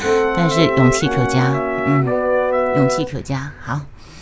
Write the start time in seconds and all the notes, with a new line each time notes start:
0.00 A3 C4 A4 F#5
0.51 G4 E5
1.00 A#3 C#4 F#4 F#5
1.53 E5
2.04 B3 D5
2.52 E5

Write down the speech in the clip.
但是勇气可嘉，嗯。勇气可嘉，好